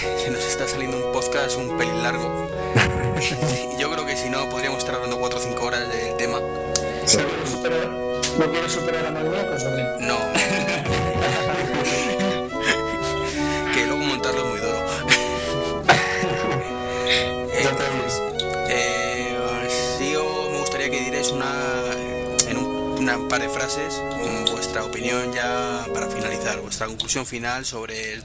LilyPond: <<
  \new Staff \with { instrumentName = "violin" } { \time 4/4 \tempo 4 = 72 fis''4 dis''4 cis''2 | dis''2. cis''4~ | cis''4 dis''4 e''4 fis''4 | gis''4 cis''4 d''4 e''4 |
fis''4 e''4 d''4 cis''4 | dis''4 e''4 fis''8 e''8 dis''4 | cis''4 dis''2. | e''2 dis''4 cis''4 | }
  \new Staff \with { instrumentName = "horn" } { \time 4/4 cis''4 b'2 ais'4 | b'2. cis''4~ | cis''4 b'2 cis''8 dis''8 | e''8 d''8 cis''4 b'4 a'8 g'8 |
fis'4 b'8 cis''8 fis'8 gis'8 ais'4 | b'2 cis''4 b'4 | ais'4 b'2 gis'4~ | gis'4 fis'4. gis'8 ais'4 | }
  \new Staff \with { instrumentName = "saxophone" } { \time 4/4 fis'2 gis'4 fis'4~ | fis'1~ | fis'1 | b4 fis'2 e'4 |
d'4. cis'8 d'8 e'8 fis'4~ | fis'4 gis'4 fis'2~ | fis'2. dis'4 | cis'2 b4 ais4 | }
  \new Staff \with { instrumentName = "tuba" } { \time 4/4 ais4 b4 e4 fis4 | b2. ais4~ | ais4 b2 ais4 | gis4 ais4 b4 cis'4 |
d'4 gis8 ais8 b4 fis4 | b4 ais8 gis8 ais4 b4 | fis4 b2 c'4 | cis'4 ais4 b4 g4 | }
>>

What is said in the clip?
se nos está saliendo un podcast un pelín largo. Y Yo creo que si no, podríamos estar hablando 4 o 5 horas del tema. ¿No quieres superar, ¿no quieres superar a Magníacos o qué? No. que luego montarlo es muy duro. Entonces, eh, sí o me gustaría que dierais una en un una par de frases mm, vuestra opinión ya para finalizar, vuestra conclusión final sobre el